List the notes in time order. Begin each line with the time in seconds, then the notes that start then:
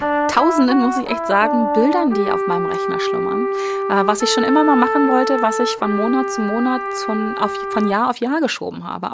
0.00 D4
0.35 E4
0.67 F#4
1.07 E4
1.40 D4
2.10 G4
4.19 A4
5.80 G4